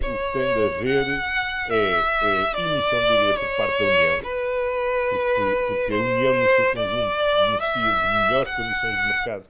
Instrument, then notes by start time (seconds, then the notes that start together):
violin
0.02 C#5
0.85 F#5
1.70 E5
2.54 D5
3.36 C#5
4.23 B4
5.90 C5
6.75 D5
7.59 E5
8.45 F#5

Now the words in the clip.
o que tem de haver é, eh, emissão de dívida por parte da União, porque, porque a União no seu conjunto beneficia de melhores condições de mercado